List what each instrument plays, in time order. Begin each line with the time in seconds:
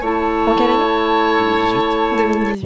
0.00 bassoon A3, clarinet E4, oboe C#5, flute A5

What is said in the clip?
En quelle année? 2018 2018.